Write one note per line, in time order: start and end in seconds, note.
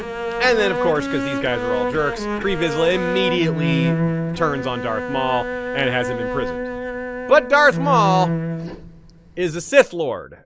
0.00 0.48 A#3
0.49 0.96 B3
0.96 1.44 C#4
1.46 1.94 B3
1.95 2.17 A#3
2.17 2.41 G#3
2.42 2.91 A#3
2.91 3.38 B3
3.38 4.35 E3
4.36 7.71 B3
7.71 8.67 E3